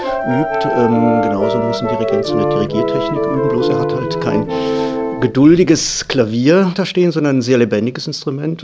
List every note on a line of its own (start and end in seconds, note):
0.00 0.91 C#4
0.00 0.22 C5
0.00 0.91 E5
0.00 0.91 G5
0.25 0.47 A#4
0.47 1.36 A4
0.91 1.35 D4
0.91 1.80 D5
0.91 1.35 F5
1.35 1.79 G3
1.35 1.81 A#4
1.35 2.22 E5
1.80 2.25 A3
1.80 2.05 A4
1.80 2.24 C#5
2.05 2.24 G4
2.22 2.67 D3
2.22 2.68 F4
2.22 2.66 A4
2.22 2.67 D5
2.66 3.11 G#3
2.66 3.55 E4
2.66 3.11 B4
2.66 3.14 E5
3.14 3.58 A3
3.14 4.02 A4
3.14 3.36 D5
3.36 3.56 C5
3.55 4.01 D3
3.55 4.00 F4
3.55 4.45 B4
4.01 4.45 E3
4.01 4.25 E4
4.01 4.47 G#4
4.25 4.45 D4
4.45 5.35 A3
4.45 5.34 C4
4.45 5.36 E4
4.45 5.34 A4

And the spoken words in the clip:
übt. Ähm, genauso muss ein Dirigent seine Dirigiertechnik üben, bloß er hat halt kein geduldiges Klavier da stehen, sondern ein sehr lebendiges Instrument.